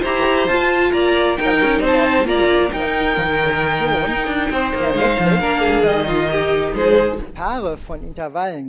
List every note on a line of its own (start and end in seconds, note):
0.00 0.47 E4
0.00 0.49 G4
0.00 0.90 C5
0.00 0.47 A#5
0.47 0.92 F4
0.47 1.38 F4
0.47 0.92 A5
0.92 1.37 A#3
0.92 1.38 D5
0.92 1.36 A#5
1.36 2.25 D#4
1.36 1.61 D#4
1.36 1.82 A#4
1.36 1.81 G5
1.61 1.80 C#4
1.80 2.25 C4
1.80 2.27 C5
1.80 2.26 A5
2.25 2.70 A#3
2.25 2.70 F4
2.25 2.72 D5
2.25 2.71 A#5
2.71 5.40 D#4
2.71 3.17 D#4
2.71 4.50 A#4
2.71 4.95 G5
3.17 4.06 D#3
4.06 4.27 D#4
4.27 4.49 D4
4.50 4.73 C4
4.50 5.39 C5
4.74 4.94 A#3
4.94 5.16 G#3
4.94 5.85 F5
5.19 5.40 F3
5.39 5.82 A#3
5.39 5.85 D4
5.39 5.60 A#4
5.60 6.05 G#4
5.82 6.72 D#3
5.82 7.19 D#4
5.82 6.74 D#5
6.06 6.29 F4
6.31 6.75 G4
6.73 7.18 G#3
6.73 7.21 G#4
6.73 7.20 C5